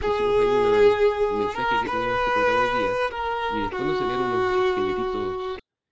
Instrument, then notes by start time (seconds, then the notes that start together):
violin
0.01 G#4
1.54 A#4
1.87 B4
3.10 A#4
3.71 F#4